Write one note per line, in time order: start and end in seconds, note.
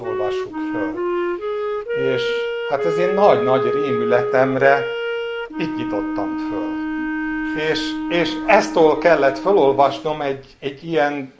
0.00 0.45 F#4
0.49 0.93 D#4
0.93 1.38 F4
1.38 1.83 G#4
1.85 2.75 A#4
2.75 4.57 G#4
4.57 5.48 A#4
5.50 10.04 D#4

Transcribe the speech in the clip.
olvassuk föl. És hát az én nagy-nagy rémületemre itt nyitottam föl. És, és eztől kellett felolvasnom egy, egy ilyen